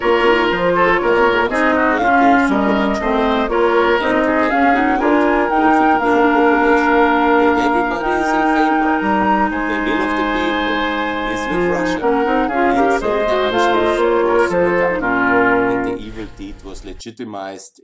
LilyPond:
<<
  \new Staff \with { instrumentName = "flute" } { \time 4/4 \tempo 4 = 120 cis''4 c''4 cis''4 dis''4 | f''4 dis''2 cis''4 | dis''4 f''8 fis''8 gis''4 g''4 | f''1 |
g''2 ais''4 gis''4~ | gis''1 | fis''4 f''4 dis''4 f''8 dis''8 | cis''4 c''4 ais'2 | }
  \new Staff \with { instrumentName = "oboe" } { \time 4/4 ais'4. a'8 ais'4 gis'8 fis'8 | f'4 ais'4 c''4 ais'4~ | ais'8 gis'4. ais'2~ | ais'1~ |
ais'2. c''4~ | c''1 | ais'4 gis'8 ais'8 c''2~ | c''8 ais'8 a'4 f'2 | }
  \new Staff \with { instrumentName = "clarinet" } { \time 4/4 f'2. dis'4 | cis'2 c'4 f'4 | dis'4 cis'8 dis'8 f'4 dis'4 | d'1 |
dis'1~ | dis'2. f'8 dis'8 | cis'8 dis'8 f'8 g'8 gis'8 fis'8 f'4~ | f'4.~ f'16 dis'16 cis'2 | }
  \new Staff \with { instrumentName = "bassoon" } { \time 4/4 ais4 f4 ais4 c'4 | cis'4 g4 a4 ais4 | c'4 cis'4 d'4 dis'4 | ais1 |
dis'2 g4 gis4~ | gis2. f4 | ais8 c'8 cis'4 gis4 a4 | ais4 f4 ais,2 | }
>>